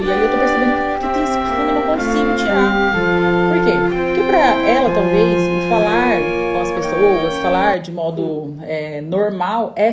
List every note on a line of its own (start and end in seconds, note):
0.00 0.98 B3
0.00 1.00 D4
0.00 1.97 G4
0.00 0.97 D5
0.98 1.46 C4
0.98 2.94 C4
0.98 1.97 E5
1.47 1.96 A#3
1.97 2.45 A3
1.97 2.45 F4
1.97 3.90 F5
2.45 2.94 G3
2.45 2.93 G4
2.93 3.91 F3
2.93 4.40 F4
2.93 3.90 A4
3.90 4.85 C4
3.90 5.83 C5
3.90 4.86 G5
4.40 4.86 E4
4.85 5.82 F3
4.85 6.80 F4
4.85 6.80 G#5
5.83 7.74 A#3
5.83 7.74 C#5
6.80 7.29 D#4
6.80 7.74 G5
7.29 7.74 C#4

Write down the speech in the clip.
E aí eu tô percebendo que eu tenho esse costume e não consigo tirar. Por quê? Porque para ela, talvez, o falar com as pessoas, falar de modo é, normal, é